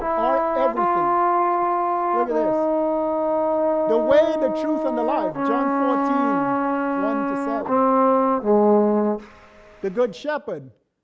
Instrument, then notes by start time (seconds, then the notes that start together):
trombone
0.00 E4
0.76 F4
2.28 D#4
5.34 C#4
7.67 C4
8.42 G#3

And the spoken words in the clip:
Our everything. Look at this. The way, the truth, and the life. John 14, 1 to 7. The Good Shepherd.